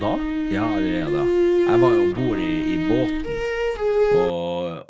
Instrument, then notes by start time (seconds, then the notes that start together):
viola
0.00 D#4
1.06 F4
2.16 D#4
3.24 A#4
3.76 G#4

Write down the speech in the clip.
da? Ja, allerede da. Jeg var jo om bord i, i båten, og,